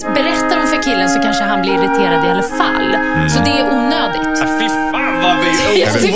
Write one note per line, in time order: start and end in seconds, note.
0.00 0.83 C4
0.00 0.82 D#4
0.00 1.64 G#4
0.00 0.83 D#5
0.82 2.47 C#4
0.82 1.66 C#4
0.82 1.67 F5
1.66 2.48 A#3
1.66 2.48 A#4
1.66 2.49 G5
2.47 3.30 C4
2.47 3.29 D#4
2.47 3.29 G#4
2.47 4.10 G#5
3.29 4.12 A#3
3.29 4.12 D4
3.29 4.93 A#4
4.10 4.93 D#4
4.10 5.74 D#4
4.10 4.92 G5
4.93 5.74 C4
4.93 5.74 C5
4.93 5.74 G#5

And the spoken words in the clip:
Berättar hon för killen så kanske han blir irriterad i alla fall. Mm. Så det är onödigt. Ah, fy fan vad vi det är